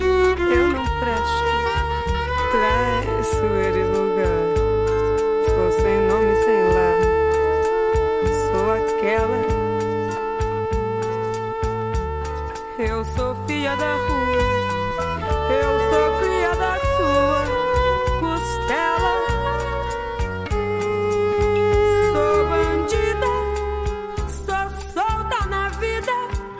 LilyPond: \new Staff \with { instrumentName = "violin" } { \time 4/4 \tempo 4 = 79 fis'8 f'8 ais'2 b'4 | a'1~ | a'1~ | a'1~ |
a'2 b'2 | a'2 cis''4 b'4 | ais'2. gis'4~ | gis'1 | }